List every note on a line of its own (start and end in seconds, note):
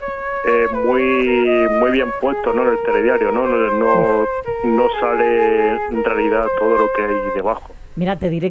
0.00 0.73 C#5
0.73 0.98 B4
0.98 1.23 C#5
1.25 1.44 A#4
1.44 1.94 D#5
1.97 2.22 C#5
2.23 2.45 G#4
2.45 3.44 A#4
3.44 4.43 C5
4.44 4.93 A#4
4.93 5.92 G#4
5.93 6.43 A#4
6.44 7.43 C5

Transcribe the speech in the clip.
eh, muy muy bien puesto, ¿no? En el telediario, ¿no? No, no, no sale en realidad todo lo que hay debajo. Mira, te diré